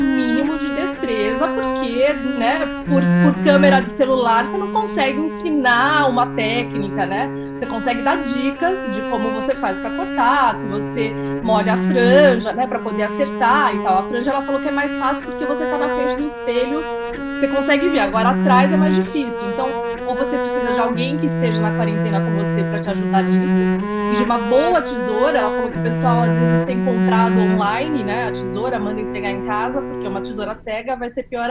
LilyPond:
\new Staff \with { instrumentName = "cello" } { \time 4/4 \tempo 4 = 63 dis'8 cis'8 c'4 cis'4 f8 fis8 | gis2 cis2 | cis'4 c'4 cis'4 cis4 | fis4 gis2 cis'4 |
b4 ais4 cis'4 fis4 | ais4 b4 e2 | fis4 gis8 ais8 b4 e4 | fis4 b,2. | }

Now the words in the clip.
mínimo de destreza, porque, né, por, por câmera de celular, você não consegue ensinar uma técnica, né? Você consegue dar dicas de como você faz para cortar, se você molha a franja, né, para poder acertar e tal. A franja, ela falou que é mais fácil porque você está na frente do espelho, você consegue ver. Agora, atrás é mais difícil. Então, ou você precisa de alguém que esteja na quarentena com você para te ajudar nisso, e de uma boa tesoura. Ela falou que o pessoal às vezes tem comprado online, né? A tesoura manda entregar em casa, porque uma tesoura cega vai ser pior